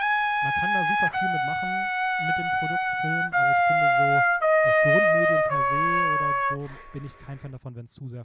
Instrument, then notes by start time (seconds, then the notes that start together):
trumpet
0.00 G#5
1.13 F#5
3.32 F5
4.41 D#5
5.49 C#5